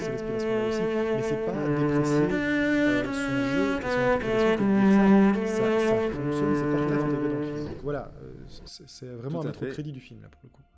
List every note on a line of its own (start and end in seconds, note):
0.00 1.53 A3
1.53 2.30 D3
2.30 3.05 D4
3.05 3.81 C#4
3.82 4.20 B3
4.22 4.58 A3
4.58 5.34 G3
5.34 6.11 A3
6.12 7.66 D3